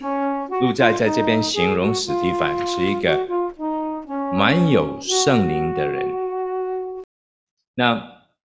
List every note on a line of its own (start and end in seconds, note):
0.00 0.49 C#4
0.49 0.74 F#4
0.76 1.01 F4
1.02 1.52 D#4
1.53 1.77 G#4
1.77 2.02 F#4
2.03 3.03 F4
3.03 3.26 F#4
3.26 3.51 F4
3.56 4.04 D#4
4.04 5.05 C#4
5.05 7.04 F#4